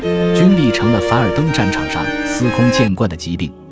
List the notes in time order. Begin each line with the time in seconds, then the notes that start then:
0.00 F3 F4 A4 D#5
0.48 A#3 A#4 D5
1.46 D#4 G5
1.94 D4
2.40 C4 C5 G#5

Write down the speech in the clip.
军力成了凡尔登战场上司空见惯的疾病。